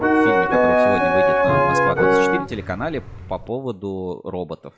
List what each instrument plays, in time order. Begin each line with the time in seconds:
0.00 tuba D#4, trombone F#4, horn A#4, trumpet F#5
0.24 tuba C#4
0.50 tuba B3, horn D#5, trumpet G#5
0.98 tuba C#4, horn C#5
1.47 tuba C#3, trombone F4
1.72 horn B4
1.95 tuba F#3, trombone C#4, horn A#4, trumpet F#5